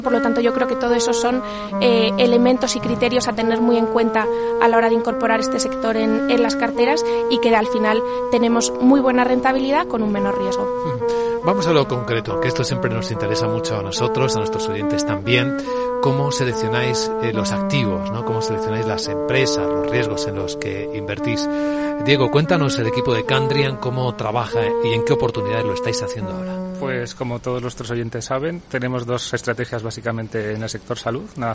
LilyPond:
\new Staff \with { instrumentName = "bassoon" } { \time 4/4 \tempo 4 = 71 cis'8 c'8 ais8 gis8 g4 gis4 | a4 ais4 c'4 cis'4 | ais4 b4 b,2 | b4 ais8 b8 gis8 e8 fis8 e8~ |
e8 a4 d'8 cis'8 b4 a8~ | a8 g4 a4 d4.~ | d4 d'4. cis'8 b8 a8 | gis4 ais4 b4 fis4 | }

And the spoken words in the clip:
Por lo tanto, yo creo que todo eso son eh, elementos y criterios a tener muy en cuenta a la hora de incorporar este sector en, en las carteras y que al final tenemos muy buena renta rentabilidad con un menor riesgo. Vamos a lo concreto, que esto siempre nos interesa mucho a nosotros, a nuestros oyentes también. ¿Cómo seleccionáis eh, los activos? ¿no? ¿Cómo seleccionáis las empresas, los riesgos en los que invertís? Diego, cuéntanos el equipo de Candrian, cómo trabaja y en qué oportunidades lo estáis haciendo ahora. Pues como todos nuestros oyentes saben, tenemos dos estrategias básicamente en el sector salud, una